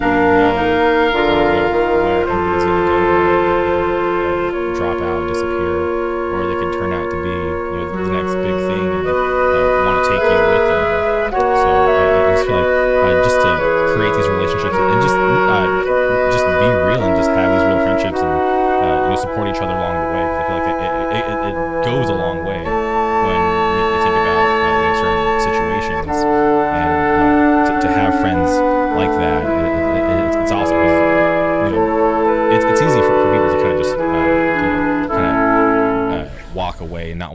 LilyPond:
<<
  \new Staff \with { instrumentName = "flute" } { \time 4/4 \tempo 4 = 53 f''2 c''2 | cis''1 | dis''4 e''4 fis''8 e''8 dis''4 | cis''2 dis''4 e''4 |
fis''4 gis''2. | a''2. fis''4~ | fis''2 e''4 d''4 | cis''8 b'2~ b'8 a'4 | }
  \new Staff \with { instrumentName = "oboe" } { \time 4/4 ais'2 a'2 | ais'1 | b'2 cis''4 b'4~ | b'4 ais'4 b'4 ais'4 |
b'1 | cis''2. a'4~ | a'4 b'2 gis'4 | a'2 gis'4 e'4 | }
  \new Staff \with { instrumentName = "clarinet" } { \time 4/4 d'8 dis'8 f'2.~ | f'2. fis'4~ | fis'4 gis'4 fis'2 | gis'4 fis'2 e'4 |
fis'4 e'2.~ | e'2. d'4~ | d'2 e'2~ | e'4 fis'4 e'8 d'8 cis'4 | }
  \new Staff \with { instrumentName = "bassoon" } { \time 4/4 ais4 d8 dis8 f2 | ais2. fis4 | b4 ais8 gis8 ais4 b4 | e4 fis4 b4 cis'4 |
dis'4 e'2 e4 | a2. d4 | d'8 cis'8 b8 a8 gis4 e4 | a4 d4 e4 a,4 | }
>>